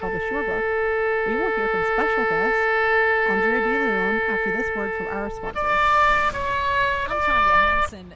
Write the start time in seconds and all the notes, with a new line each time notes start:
0.00 A4
5.54 D5
6.32 C#5
7.09 D5